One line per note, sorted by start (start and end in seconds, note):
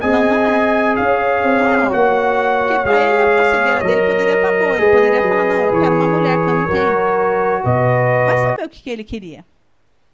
0.00 0.97 C4
0.00 1.89 G#4
0.00 0.95 D#5
0.00 0.95 G#5
0.96 1.42 C#4
0.96 4.78 C#5
0.96 1.91 F5
1.42 1.90 C4
1.89 2.84 A#3
1.89 2.85 F#4
1.89 2.85 F#5
2.84 3.79 G#3
2.84 3.81 G#4
2.84 3.80 F5
3.80 4.77 F#3
3.80 4.78 A#4
3.80 5.70 D#5
4.78 5.21 G#3
4.78 6.68 G#4
4.78 6.65 B4
5.21 5.69 F#3
5.71 6.66 E3
5.71 7.63 C#5
6.65 7.63 F#3
6.65 8.56 F#4
6.65 7.60 A#4
7.63 8.56 B2
7.63 8.56 B4
7.63 8.56 D#5